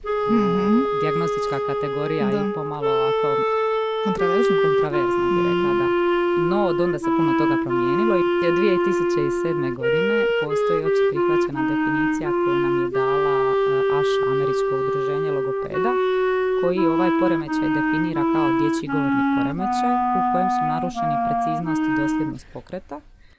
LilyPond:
\new Staff \with { instrumentName = "clarinet" } { \time 4/4 \tempo 4 = 86 gis'1 | a'2 g'4 f'4~ | f'2 e'4 f'4~ | f'2 ais'4 gis'8 g'8 |
f'8 dis'4 f'4 g'4.~ | g'2~ g'8 fis'4. | e'4 dis'4 e'4 cis'4 | b2 ais4 dis'4 | }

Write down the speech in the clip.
Mhm. e, dijagnostička kategorija Da. i pomalo ovako Kontraverzno? kontraverzna bi rekla da. No, od onda se puno toga promijenilo i od 2007. godine postoji opće prihvaćena definicija koju nam je dala uh, ASHA, Američko udruženje logopeda, koji ovaj poremećaj definira kao dječji govorni poremećaj u kojem su narušeni preciznost i dosljednost pokreta,